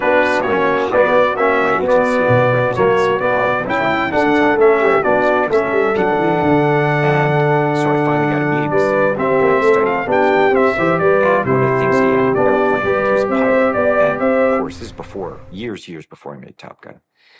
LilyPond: <<
  \new Staff \with { instrumentName = "trumpet" } { \time 4/4 \tempo 4 = 131 b'4 cis''4 d''4 e''4 | d''2 cis''4 d''4 | g''4 fis''4 e''4 d''4 | e''4 fis''2.~ |
fis''2. d''4 | e''4. f''8 g''4 e''4 | d''4 c''2 d''4~ | d''4 e''4 d''4 e''4 | }
  \new Staff \with { instrumentName = "horn" } { \time 4/4 fis'1~ | fis'1 | e'4 a'4. g'8 fis'4 | a'1~ |
a'2. b'4 | g'4 a'4 g'4. c''8 | b'4 g'2. | b'4 c''4 d''4 c''4 | }
  \new Staff \with { instrumentName = "trombone" } { \time 4/4 d'4 cis'4 b4 cis'4 | b2 ais4 b4 | e'4 d'4 cis'4 d'4 | cis'4 d'2.~ |
d'1 | c'2 d'4 c'8 g'8~ | g'8 f'8 e'2 d'4 | g'1 | }
  \new Staff \with { instrumentName = "tuba" } { \time 4/4 b4 ais4 b4 ais4 | b4 b,4 fis4 b4 | cis'4 d'4 a4 b4 | a8 g8 fis8 e8 d2~ |
d2. g4 | c'8 ais8 a4 b4 c'8 e8 | g4 c4 c'4 b4 | g4 c'4 b4 c'4 | }
>>